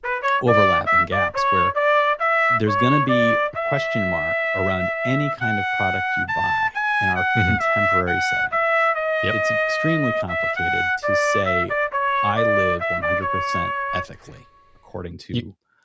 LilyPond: \new Staff \with { instrumentName = "trumpet" } { \time 4/4 \tempo 4 = 136 b'8 cis''8 d''4 e''8 d''8 cis''4 | d''4 e''4 cis''4 d''4 | e''1~ | e''16 fis''2 a''4 gis''8.~ |
gis''16 fis''4 e''4 fis''4 e''8.~ | e''16 dis''2. e''8. | fis''4 d''4 e''8 d''8 cis''4 | d''4 e''8 d''8 cis''2 | }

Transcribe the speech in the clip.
overlap and gaps where there's going to be a question mark around any kind of product you buy in our Mhm. contemporary setting. Yep. It's extremely complicated to say I live 100% ethically according to You-